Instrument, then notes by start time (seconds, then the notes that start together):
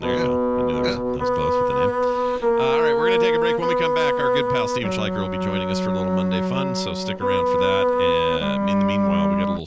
bassoon
0.01 B2
1.18 B3
2.41 A#3
3.59 B3
4.82 F#3
7.19 B3
8.39 G3